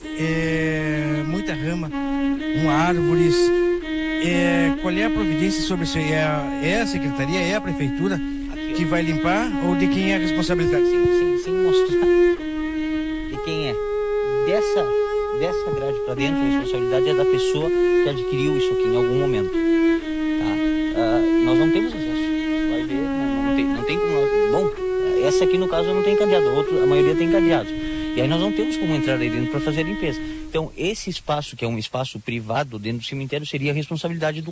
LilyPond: \new Staff \with { instrumentName = "viola" } { \time 4/4 \tempo 4 = 63 dis'2 cis'8 dis'8 f'4 | dis'8 cis'8 dis'4 cis'2~ | cis'4 dis'4 cis'8 dis'8 f'4 | fis'8 f'8 dis'4 gis'2~ |
gis'4 cis'8 fis'4 f'8 fis'4~ | fis'8 e'8 dis'4 e'4 dis'4 | cis'4 gis'4 fis'4 gis'4 | fis'8 e'8 dis'2. | }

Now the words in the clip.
é, muita rama, um árvores, é, qual é a providência sobre isso? É a, é a secretaria, é a prefeitura Aqui, que vai limpar ou de quem é a responsabilidade? Sem, sem, sem mostrar de quem é. Dessa, dessa grade para dentro, a responsabilidade é da pessoa que adquiriu isso aqui em algum momento. Tá? Uh, nós não temos acesso. Vai ver, não, não, tem, não tem como. Nós, bom, essa aqui no caso não tem cadeado, outro, a maioria tem cadeado. E aí nós não temos como entrar aí dentro para fazer a limpeza. Então, esse espaço, que é um espaço privado dentro do cemitério, seria a responsabilidade do